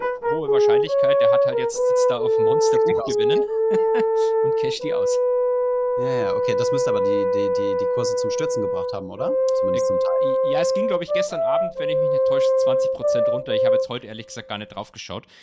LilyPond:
\new Staff \with { instrumentName = "horn" } { \time 4/4 \tempo 4 = 138 b'8 ais'8 gis'4 cis''4. ais'8 | b'4 a'2 gis'4 | a'2. b'4~ | b'1~ |
b'1~ | b'4 c''2.~ | c''4. d''8 e''4 c''4~ | c''2 d''4 c''4 | }